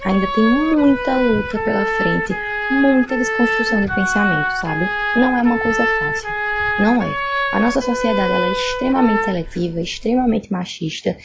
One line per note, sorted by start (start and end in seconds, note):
0.00 0.77 C#5
0.77 1.54 B4
1.54 2.29 A4
2.29 3.07 G#4
3.09 3.86 A4
3.87 4.65 F#4
4.65 5.43 G#4
5.44 6.22 A4
6.23 6.99 G#4
6.99 7.77 C#5
7.80 8.95 B4
8.95 9.34 A4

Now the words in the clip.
Ainda tem muita luta pela frente, muita desconstrução de pensamento, sabe? Não é uma coisa fácil. Não é. A nossa sociedade ela é extremamente seletiva, extremamente machista.